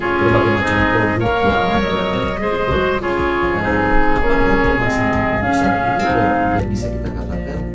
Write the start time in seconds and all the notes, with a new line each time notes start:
0.00 C#4 F4 G#4 C#5
0.59 C4 D#4 D#5
1.17 A#3 A#4 C#5 F5
1.51 G#3
1.79 F#3 D#5
2.38 G#3 G#4 C5
2.68 F#4
2.99 C#3 F4 G#4 C#5
3.60 C4 D#4 G#4
4.21 A#3 C#4 C#5
4.78 G#3 C4 D#5
5.41 C#4 F5
6.00 C4 D#4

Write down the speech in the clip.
berbagai macam produk yang hmm. ada gitu. Uh, apakah pemasaran produk saat ini udah udah bisa kita katakan